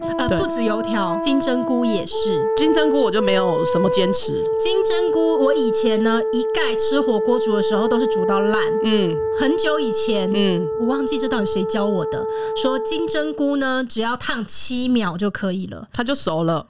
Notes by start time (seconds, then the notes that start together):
0.00 E4
2.11 A4
3.16 B4
4.22 A4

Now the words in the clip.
呃，不止油条，金针菇也是。金针菇我就没有什么坚持。金针菇我以前呢，一概吃火锅煮的时候都是煮到烂。嗯，很久以前，嗯，我忘记这到底谁教我的，说金针菇呢只要烫七秒就可以了，它就熟了。